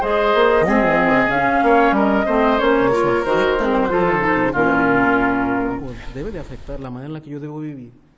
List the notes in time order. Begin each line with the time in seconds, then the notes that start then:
0.00 G#3 G#4 C5 D#5
0.34 A#3
0.65 C4 G#4
1.28 C#4 F5
1.62 A#3 C#5
1.91 G3 A#4
1.97 D#5
2.25 A3 C4 C5
2.58 A#3 C#4 C#5
2.91 F4 A#4
3.24 D#3 F#4 C5
3.60 C4
3.88 F3 F4 A4
4.19 D#4
4.52 A#2 C#4 F4 A#4